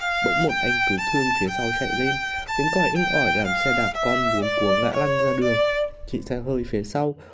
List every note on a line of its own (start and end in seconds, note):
0.00 0.49 F5
0.49 0.97 G5
0.97 1.46 A5
1.47 2.46 G5
2.47 2.95 A5
2.95 3.44 G5
3.44 3.93 F5
3.94 4.42 E5
4.42 4.91 D5
4.93 5.41 C#5
5.41 5.90 D5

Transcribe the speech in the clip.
Bỗng một anh cứu thương phía sau chạy lên, tiếng còi inh ỏi làm xe đạp con luống cuống ngã lăn ra đường. Chị xe hơi phía sau,